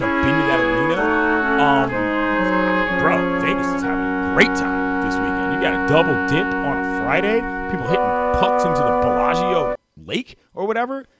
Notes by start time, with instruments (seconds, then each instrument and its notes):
0.00 bassoon C#4, clarinet E4, oboe G#4, flute C#5
0.48 bassoon B3
0.94 bassoon A3, clarinet D#4, oboe F#4
1.41 clarinet C#4
1.87 bassoon G#3, clarinet D#4, oboe G#4, flute C5
2.37 bassoon F#3
2.85 bassoon F3, clarinet C#4, flute C#5
3.81 bassoon F#3, oboe F#4, flute A#4
7.84 bassoon B3, clarinet B3, flute D5